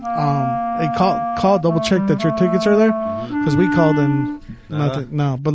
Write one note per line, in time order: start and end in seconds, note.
0.00 1.64 A#3
1.64 1.90 A3
1.90 2.17 G3
2.17 3.26 A3
3.29 4.38 D4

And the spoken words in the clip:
um, hey, call call double check that your tickets are there because we called and nothing. No, but